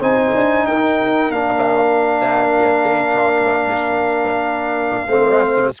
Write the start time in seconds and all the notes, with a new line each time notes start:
0.00 C4 D#4 C5 G#5
0.35 D4
0.66 D#4 A#4 G5
1.30 A#3 D4 F5
5.07 A3 C4 C5